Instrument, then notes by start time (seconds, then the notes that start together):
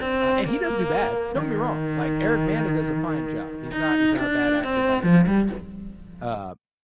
cello
0.00 C4
0.45 A#3
1.35 D#3
3.71 D#4
4.18 D4
4.63 C4
5.03 F3
5.26 G3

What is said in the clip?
Uh, and he doesn't do bad. Don't get me wrong. Like Eric Bana does a fine job. He's not. He's not a bad actor by any means. Uh,